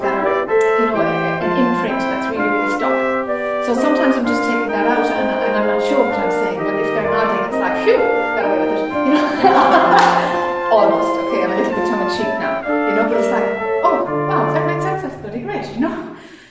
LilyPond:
<<
  \new Staff \with { instrumentName = "trumpet" } { \time 4/4 \tempo 4 = 128 c''8 d''8 e''4 g''4 a''4 | g''4 f''4 e''4 d''4 | dis''4 f''4 g''2 | f''2 dis''4 d''4 |
dis''4 f''4 g''2~ | g''4 a''2 b''16 c'''8.~ | c'''8 ais''8 a''4. g''8 f''4 | e''2 d''2 | }
  \new Staff \with { instrumentName = "horn" } { \time 4/4 g'4 c''2.~ | c''4. b'8 c''4 d''4 | c''4 ais'2 c''4~ | c''4 ais'2.~ |
ais'8 a'8 ais'2 d''4 | c''1~ | c''4. d''8 e''4 d''4~ | d''4 cis''4 a'2 | }
  \new Staff \with { instrumentName = "trombone" } { \time 4/4 e'4 a'4 g'4 f'4 | e'4 f'4 g'2~ | g'4 f'4 dis'2~ | dis'4 d'4 g'4 f'4 |
dis'4 d'4 dis'4 f'4 | e'4 f'2 g'8 f'8 | g'4 f'4 e'4 a'4 | ais'4 a'8 g'8 f'2 | }
  \new Staff \with { instrumentName = "tuba" } { \time 4/4 c'8 b8 a4 e4 f4 | c'4 d'4 c'4 b4 | c'4 d'4 dis'8 d'8 c'8 ais8 | gis4 ais4 dis4 ais4 |
c'4 ais4 dis'4 d'4 | c'4 f4 f'4 e'4~ | e'4 f'4 cis'4 d'4 | g4 a4 d2 | }
>>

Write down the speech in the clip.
that are, you know, a, an imprint that's really, really stuck. So sometimes I'm just taking that out and, and I'm not sure what I'm saying, but if they're nodding, it's like, phew, got away with it, you know. Almost, okay, I'm a little bit tongue in cheek now, you know, but it's like, oh, wow, that made sense, that's bloody great, you know.